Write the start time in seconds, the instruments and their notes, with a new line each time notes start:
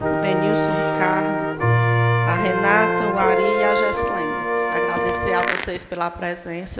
0.00 tuba D#3, trombone D#4, horn G4, trumpet A#4
1.58 tuba A#2, trombone F4, horn A#4, trumpet D5
2.34 tuba F3, horn A4, trumpet C5
3.17 tuba A3, horn C5, trumpet F5
3.94 tuba A#3, horn A#4, trumpet D5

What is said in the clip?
o Denilson, o Ricardo, a Renata, o Ari e a Gessilene. Agradecer a vocês pela presença.